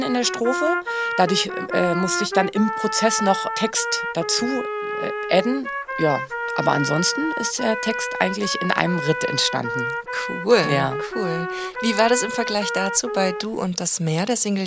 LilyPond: \new Staff \with { instrumentName = "trumpet" } { \time 4/4 \tempo 4 = 143 gis'8 fis'8 f'4 ais'4 gis'8 fis'8 | f'4. g'8 a'2~ | a'4 ais'4 gis'2~ | gis'4. cis''8 c''4 ais'4~ |
ais'2 b'2 | cis''4 b'2 ais'4 | b'4 cis''4 gis'8 fis'4. | b'2 ais'4 gis'4 | }